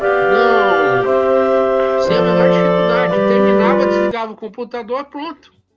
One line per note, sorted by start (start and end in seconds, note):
0.00 1.02 B3
0.00 2.07 G4
0.00 1.03 D5
0.00 1.04 F5
1.02 2.06 C4
1.02 3.09 C5
1.02 2.07 E5
2.07 3.11 F3
2.07 3.10 A4
2.07 4.11 D5
3.09 4.11 G3
3.09 3.62 G4
3.09 4.11 B4
3.62 4.11 F4